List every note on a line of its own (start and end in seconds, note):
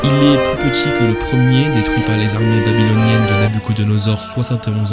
0.00 0.55 C4
0.00 0.55 G4
0.00 0.56 C5
0.00 0.56 D#5
0.55 1.09 D4
0.55 1.25 F4
0.55 2.94 A#4
0.55 1.12 F5
1.09 2.35 D#4
1.09 2.39 G5
1.25 2.36 D#4
2.36 2.94 D4
2.36 2.91 F4
2.36 2.93 A#5
2.91 3.22 C4
2.91 3.47 G4
2.91 3.23 D#5
2.91 3.48 G5
3.24 3.48 A#3
3.24 3.48 D5